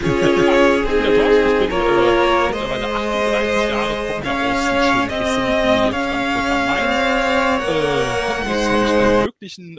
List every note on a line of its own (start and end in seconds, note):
0.00 0.84 C#4
0.00 0.81 F4
0.00 1.70 G#4
0.00 0.85 C#5
0.84 1.68 C4
0.84 1.72 D#4
0.84 1.69 G#4
1.70 2.51 A#3
1.70 2.51 F4
1.70 2.53 A#4
1.70 2.52 C#5
2.51 4.20 G#3
2.51 7.58 G#4
2.51 4.22 C5
2.51 4.21 D#5
4.23 5.09 C#4
4.23 5.09 C#5
4.23 5.08 F5
5.08 5.92 C4
5.08 5.92 D#5
5.08 5.90 D#5
5.90 6.76 C#4
5.90 8.44 C#5
5.90 7.58 F5
6.77 7.61 C4
7.58 8.45 A#3
7.58 8.42 A#4
7.58 9.26 F#5
8.45 9.26 G#3
8.45 9.26 D#4
8.45 9.26 C5